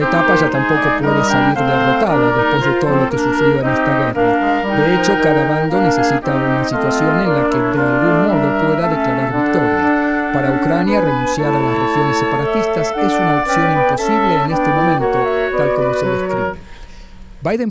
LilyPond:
<<
  \new Staff \with { instrumentName = "flute" } { \time 4/4 \tempo 4 = 116 c''4. d''8 dis''8 g''8 f''4 | d''4 c''4 ais'4 dis''4 | f''4 g''2 f''4 | dis''2 d''8 cis''8 d''4 |
e''2 fis''2~ | fis''4 gis''4 a''2 | e''4 fis''4 g''4 a''4 | g''4 fis''8 e''8 d''4 cis''4 | }
  \new Staff \with { instrumentName = "oboe" } { \time 4/4 g'4 gis'4 ais'4 c''4 | ais'4. a'8 ais'4 g'4 | ais'2.~ ais'8 gis'8 | g'4 f'4. e'8 f'4 |
ais'4 a'2.~ | a'4 b'4 cis''2~ | cis''4 d''2 e''4 | d''4 cis''4. b'4 ais'8 | }
  \new Staff \with { instrumentName = "clarinet" } { \time 4/4 dis'2~ dis'8 d'8 c'4 | d'8 dis'8 f'8 c'8 d'4 dis'4 | d'4 dis'2 d'4 | dis'4 c'4 d'2~ |
d'4 cis'4 d'2~ | d'2 e'2 | a'2 b'4 a'4 | d'8 e'8 fis'2. | }
  \new Staff \with { instrumentName = "bassoon" } { \time 4/4 c'8 ais8 gis4 g4 a4 | ais4 f'8 f8 ais4 c'4 | ais8 gis8 g8 f8 dis4 ais4 | c'4 a4 ais4. a8 |
g4 a4 d4 d'4 | cis'4 b4 a2~ | a4 d'4 cis'8 b8 cis'4 | b4 ais4 b4 fis4 | }
>>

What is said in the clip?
etapa ya tampoco puede salir derrotada después de todo lo que sufrió en esta guerra. De hecho, cada bando necesita una situación en la que de algún modo pueda declarar victoria. Para Ucrania, renunciar a las regiones separatistas es una opción imposible en este momento, tal como se describe. Biden